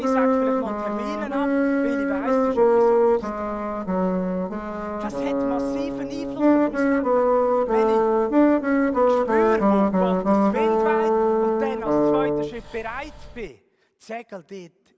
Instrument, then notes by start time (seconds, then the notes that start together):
bassoon
0.00 C4
0.64 G#3
1.27 C#4
2.24 C4
2.55 A#3
3.21 G#3
3.86 F#3
4.49 G#3
5.10 C#3
6.37 D4
6.72 C#4
7.02 B3
7.67 A3
8.29 D4
8.61 C#4
8.93 B3
9.26 A3
9.59 G3
9.91 F#3
10.24 G3
10.53 A3
11.84 D3